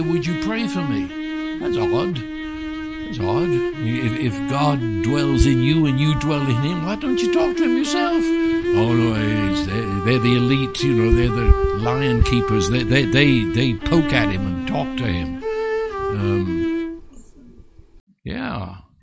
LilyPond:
\new Staff \with { instrumentName = "viola" } { \time 4/4 \tempo 4 = 113 f'8 dis'8 cis'4 dis'4 f'4 | dis'2 f'4 dis'4 | cis'4 e'2 d'4~ | d'4~ d'16 f'4 e'8 d'8 e'8.~ |
e'16 f'8 e'8 d'4 g'4.~ g'16~ | g'16 f'4 g'4 a'8. g'4 | e'2 d'4 c'4~ | c'4 a'4 g'8 f'8 e'4 | }